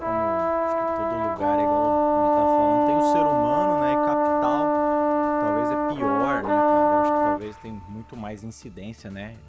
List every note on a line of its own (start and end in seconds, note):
0.00 1.38 E4
1.38 5.95 D4
5.96 6.43 C#4
6.46 7.40 D4